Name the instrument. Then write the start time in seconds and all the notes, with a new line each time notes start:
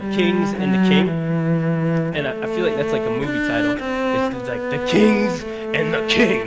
cello
0.00 G3
0.57 F#3
1.05 E3
2.15 A3
3.24 D4
3.79 C4
4.31 B3
5.40 A3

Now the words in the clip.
Kings and the King. And I, I feel like that's like a movie title. It's, it's like The Kings and the King.